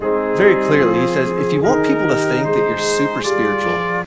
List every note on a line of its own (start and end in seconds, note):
0.00 0.40 G#3
0.00 1.63 C4
0.00 0.79 D#4
0.00 1.62 G#4
0.41 0.79 G3
0.79 1.60 F3
0.79 1.20 F4
1.23 2.03 G#4
1.62 2.43 D#3
1.62 3.23 D#4
1.62 2.43 A#4
2.03 2.43 G4
2.43 3.23 G#3
2.43 4.05 G#4
2.43 3.23 C5
3.23 3.64 G3
3.23 4.04 F4
3.23 4.04 D5
3.64 4.04 F3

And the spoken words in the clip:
very clearly, he says, if you want people to think that you're super spiritual,